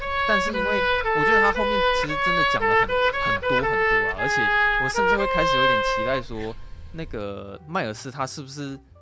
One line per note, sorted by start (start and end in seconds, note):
0.00 0.52 C#5
0.53 1.04 B4
1.04 1.54 A4
1.54 2.06 B4
2.08 2.60 C#5
2.60 2.85 A4
2.88 3.12 B4
3.12 3.38 C#5
3.42 3.62 B4
3.62 4.14 A4
4.17 4.94 G#4
4.94 5.18 A#4
5.18 6.21 C5